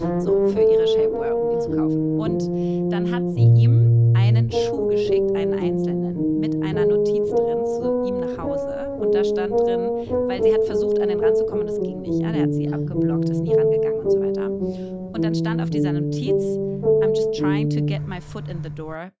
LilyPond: \new Staff \with { instrumentName = "tuba" } { \time 4/4 \tempo 4 = 107 f8 g8 a4 ais4 dis4 | f2 ais,2 | ais8 gis8 g4 f4 dis4 | gis4 ais4 b4 cis'4 |
gis4 ais4 b8 a8 gis4 | a8 gis8 fis8 e8 d4 e4 | a4 g4 fis4 e4 | d4 g4 a4 d4 | }